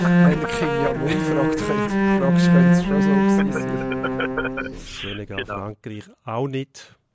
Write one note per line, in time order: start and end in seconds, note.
0.00 0.31 F3
0.34 0.95 A#3
0.95 1.57 D#3
1.59 1.90 G#3
1.90 2.21 G3
2.21 2.83 F3
2.84 3.46 G3
3.46 4.71 C3